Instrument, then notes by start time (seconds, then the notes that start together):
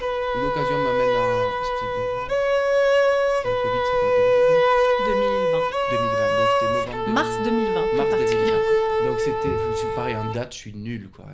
violin
0.00 B4
2.28 C#5
3.44 B4
5.71 C#5
6.91 A4